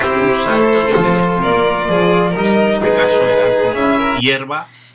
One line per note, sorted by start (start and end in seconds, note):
0.00 0.46 C4
0.00 0.93 E4
0.00 0.47 G4
0.00 1.41 C5
0.46 0.93 A3
0.46 1.40 A4
0.93 1.42 F3
0.93 2.33 F4
1.40 1.88 A#3
1.40 1.87 A#4
1.40 2.36 D5
1.88 2.34 F3
1.88 2.30 G#4
2.30 2.81 G3
2.30 3.76 D#4
2.30 2.77 A#4
2.37 2.82 D#5
2.82 3.73 G#3
2.82 3.98 G#4
2.82 3.74 B4
3.73 4.20 C#4
3.73 4.21 E4
3.73 4.21 E5
3.98 4.21 A#4